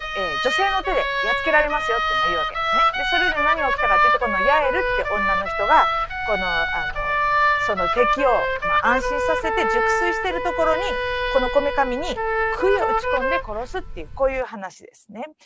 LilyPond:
\new Staff \with { instrumentName = "oboe" } { \time 4/4 \tempo 4 = 143 dis''2 cis''2 | dis''2 e''4 fis''4 | d''8 cis''8 d''4 cis''4 b'4 | d''4 e''4. fis''4.~ |
fis''8 d''2 e''8 d''8 c''8~ | c''8 d''8 c''8 b'4 a'4.~ | a'8 b'2.~ b'8~ | b'4 a'4 b'8 a'8 b'8 c''8 | }